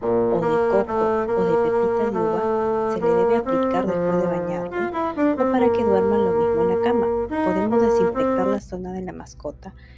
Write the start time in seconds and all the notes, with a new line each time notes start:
0.01 A#2
0.41 A#3
0.87 A3
1.26 A#3
2.13 A3
3.00 A#3
3.44 C4
3.85 F3
4.70 F4
4.92 E4
5.16 D4
5.36 C4
5.57 A#3
7.29 D#4
7.69 A#3
8.13 C4